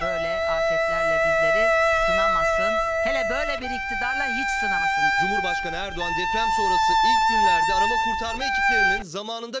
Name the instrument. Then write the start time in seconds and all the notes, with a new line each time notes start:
violin
0.00 E5
3.62 G5
5.98 A5
8.39 G5